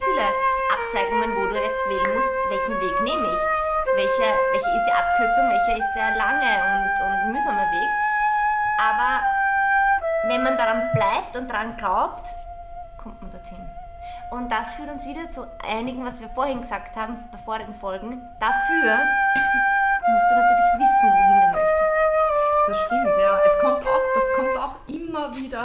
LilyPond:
\new Staff \with { instrumentName = "flute" } { \time 4/4 \tempo 4 = 78 c''4 ais'4 c''4. cis''8 | dis''4 c''4 f''4. g''8~ | g''4. gis''2~ gis''8 | g''4 e''4. f''4.~ |
f''1~ | f''1 | g''2 f''4 g''4 | dis''4 d''8 dis''16 f''16 d''4 c''4 | }